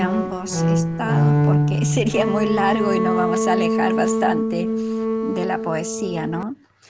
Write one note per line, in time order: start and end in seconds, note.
0.00 0.53 F#3
0.53 1.06 E3
1.06 2.12 D3
2.12 6.41 A3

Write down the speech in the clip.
ambos estados porque sería muy largo y nos vamos a alejar bastante de la poesía, ¿no?